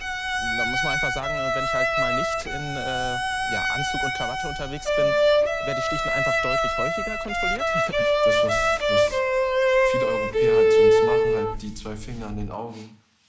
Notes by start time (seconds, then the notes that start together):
0.00 F#5
1.22 E5
2.45 F#5
4.85 D5
5.46 E5
7.28 F5
7.58 E5
7.92 D5
8.48 E5
8.80 D5
9.10 C5
10.33 A4